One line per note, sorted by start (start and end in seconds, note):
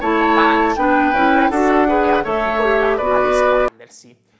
0.00 0.75 A3
0.00 0.75 E4
0.00 0.74 C#5
0.00 0.75 A5
0.75 1.12 B3
0.75 1.13 D4
0.75 1.50 B4
0.75 1.49 G5
1.12 1.50 C#4
1.12 1.52 E4
1.50 2.24 D4
1.50 1.87 F#4
1.50 1.87 A4
1.50 2.24 F#5
1.87 2.23 G#4
1.87 2.23 B4
2.23 2.99 A3
2.23 2.60 A4
2.23 2.97 C#5
2.23 2.97 E5
2.62 3.00 G4
2.97 3.68 B3
2.97 3.68 F#4
2.97 3.68 B4
2.97 3.68 D5